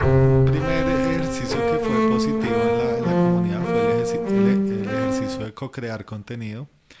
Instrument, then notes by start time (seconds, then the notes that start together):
double bass
0.01 C3
0.60 C4
1.53 A#3
1.83 A3
2.45 A#3
3.03 F3
3.64 A#3
4.25 G3
4.85 C4